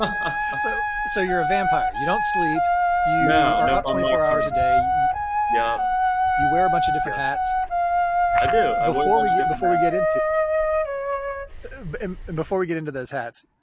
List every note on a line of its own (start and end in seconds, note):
0.00 1.26 G#5
1.26 1.90 F#5
1.93 2.54 G#5
2.54 3.82 F5
3.85 4.49 D#5
4.50 4.80 F5
4.80 5.12 F#5
5.13 5.76 G#5
5.76 7.04 F#5
7.04 7.33 G#5
7.33 7.65 F#5
7.69 8.92 F5
8.92 9.55 F#5
9.60 9.90 F5
9.90 10.85 D#5
10.85 11.49 C#5